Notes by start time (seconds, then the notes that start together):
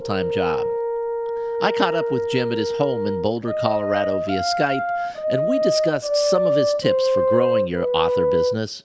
0.00 A#4
3.43 D#5
4.28 F5
5.14 D#5
6.02 D5
6.82 C5
7.72 B4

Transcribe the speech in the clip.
Time Job. I caught up with Jim at his home in Boulder, Colorado via Skype, and we discussed some of his tips for growing your author business